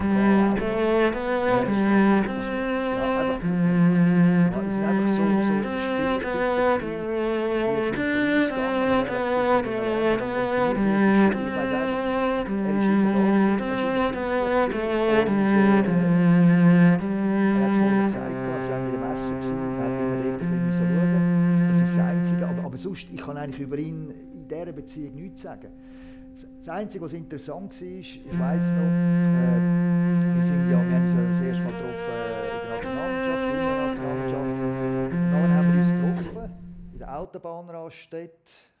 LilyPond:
\new Staff \with { instrumentName = "cello" } { \time 4/4 \tempo 4 = 53 g8 a8 b8 g8 c'4 f4 | g4 c'8 b8 a4 d'8 c'8 | b8 a8 b8 g8 c'4 g4 | c'8 b8 a8 g8 f4 g4 |
c2 f2 | c'1~ | c'4 f2. | ais4 c'4 c4 f4 | }